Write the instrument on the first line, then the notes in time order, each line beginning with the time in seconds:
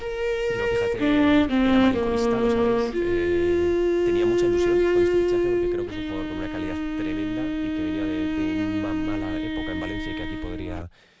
viola
0.00 A#4
0.99 D4
1.48 C4
1.94 A#3
2.93 F4
5.90 D#4